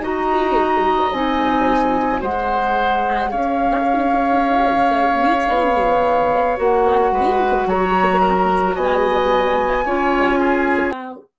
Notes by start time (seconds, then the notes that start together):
0.00 D#4 F#4 D#5 A#5
1.12 C4 D#4 G#5
2.20 G#3 G#4 C5 F#5
3.30 C#4 C#5 F5
5.48 B3
6.56 A#3 F#4 F#5
7.11 G#3 B4
7.66 F#3 C#5 A#5
8.21 A#4
8.75 B3 D#5 G#5
9.85 C#4 F4 C#5
10.39 G#4